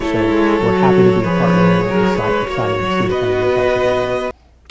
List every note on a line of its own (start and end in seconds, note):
0.00 0.29 A3
0.00 0.62 E4
0.00 1.22 A4
0.00 3.09 C#5
0.29 0.59 G#3
0.59 1.21 F#3
0.59 1.24 F#4
1.22 1.84 F3
1.22 2.45 G#4
1.22 1.84 B4
1.84 2.15 F#3
1.84 2.16 A#4
2.16 2.47 G#3
2.16 2.47 B4
2.45 2.78 A#3
2.45 4.31 F#4
2.45 3.09 C#5
2.80 3.08 F#3
3.08 4.31 B3
3.08 4.31 B4
3.08 4.31 D#5